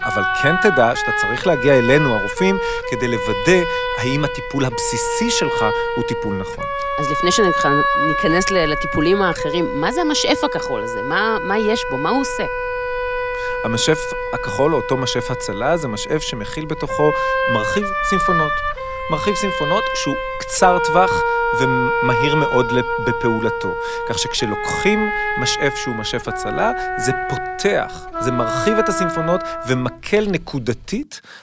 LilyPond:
\new Staff \with { instrumentName = "oboe" } { \time 4/4 \tempo 4 = 64 fis'4 gis'8 b'4 ais'8 b'4~ | b'4 ais'2 cis''4~ | cis''2 b'2~ | b'1~ |
b'2 c''4 d''4 | c''2 ais'2~ | ais'2 gis'2 | fis'2 e'2 | }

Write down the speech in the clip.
אבל כן תדע שאתה צריך להגיע אלינו, הרופאים, כדי לוודא האם הטיפול הבסיסי... הבסיסי שלך הוא טיפול נכון. אז לפני שניכנס לטיפולים האחרים, מה זה המשאף הכחול הזה? מה, מה יש בו? מה הוא עושה? המשאף הכחול, או אותו משאף הצלה, זה משאף שמכיל בתוכו מרחיב סימפונות. מרחיב סימפונות שהוא קצר טווח ומהיר מאוד בפעולתו. כך שכשלוקחים משאף שהוא משאף הצלה, זה פותח, זה מרחיב את הסימפונות ומקל נקודתית